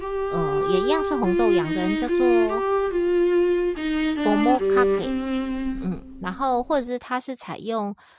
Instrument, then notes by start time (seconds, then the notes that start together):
viola
0.00 G4
1.24 F4
1.63 D#4
2.08 F4
2.49 G4
2.90 F4
3.76 D#4
4.16 D4
4.59 G3
5.02 C4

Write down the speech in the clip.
嗯，也一样是红豆羊羹，叫做 omokake。嗯，然后或者是它是采用